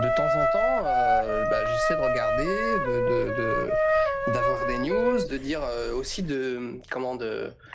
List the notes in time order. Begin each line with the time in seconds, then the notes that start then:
0.00 E5
0.82 F#5
1.24 D#5
2.44 C#5
2.84 B4
3.26 C#5
3.67 D#5
4.05 C#5
4.88 B4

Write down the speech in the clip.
De temps en temps, euh, bah, j'essaie de regarder, de de de- d'avoir des news, de dire euh, aussi de comment de